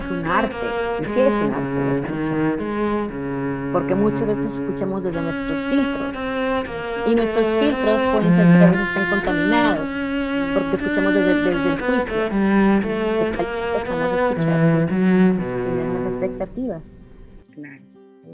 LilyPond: \new Staff \with { instrumentName = "cello" } { \time 4/4 \tempo 4 = 117 cis'8 c'8 ais4 gis4 cis4 | dis4 gis4 cis2~ | cis2 cis'2 | c'4 ais4 a4 c'4 |
f4 f'4 d'4 cis'4~ | cis'4 d'4. cis'8 b8 a8 | g4 a4 ais4 b4 | e4 fis4 b,2 | }